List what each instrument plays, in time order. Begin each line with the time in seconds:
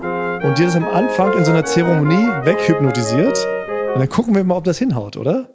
0.00 tuba F3, trombone C4, horn G#4, trumpet F5
0.40 tuba A#3, trombone C#4, horn A#4, trumpet G5
0.79 tuba G#3, trombone D#4, horn C5, trumpet G#5
1.21 tuba A3, trombone F4, trumpet F5
1.45 trombone D#4
1.61 tuba A#3, trombone C#4, horn A#4, trumpet F#5
1.83 tuba C4, trombone D#4
2.03 tuba C#4, trombone F4, horn G#4, trumpet F5
2.25 trombone F#4, horn A#4
2.41 tuba G#3, trombone G#4, horn C5, trumpet D#5
2.80 tuba C#4, horn C#5, trumpet F5
3.04 trumpet D#5
3.24 tuba F#3, trombone A#4
3.66 tuba G#3, trombone G#4, horn C5
3.87 trombone F#4